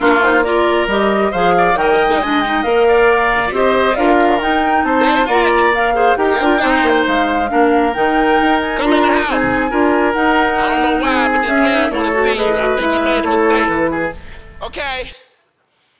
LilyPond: <<
  \new Staff \with { instrumentName = "flute" } { \time 4/4 \tempo 4 = 136 ais'8 c''8 d''4 dis''4 f''4 | g''4 gis''8 g''8 f''2 | dis''4 f''4 g''4 a''4 | ais''4 f''4 g''2 |
f''2 g''4. gis''8 | ais''4 gis''2 fis''4~ | fis''4 gis''4 e''4 cis''4 | dis''4 e''4 cis''4 b'4 | }
  \new Staff \with { instrumentName = "oboe" } { \time 4/4 f'4 ais'2 c''8 d''8 | dis''2~ dis''8 d''4. | c''4 ais'2 c''4 | d''4. c''8 ais'4 c''4~ |
c''4 ais'2.~ | ais'4 gis'4 ais'2~ | ais'4 gis'2 a'4 | b'2 a'4. gis'8 | }
  \new Staff \with { instrumentName = "clarinet" } { \time 4/4 d'8 dis'8 f'4 g'4 gis'4 | ais'8. dis'16 d'8 dis'8 ais'2 | g'4 f'4 dis'2 | f'4 ais'8 gis'8 g'8 f'8 dis'4~ |
dis'4 d'4 dis'2 | f'4 dis'4 f'4 dis'4~ | dis'2 cis'8 dis'8 e'8 fis'8 | gis'8 fis'8 e'2. | }
  \new Staff \with { instrumentName = "bassoon" } { \time 4/4 ais2 g4 f4 | dis4 gis4 ais2 | c'4 d'4 dis'4 c'4 | ais2 dis'8 d'8 c'8 ais8 |
gis4 ais4 dis4 dis'4 | d'4 c'4 d'4 dis'4~ | dis'4 c'4 cis'4 a4~ | a4 gis4 a4 e4 | }
>>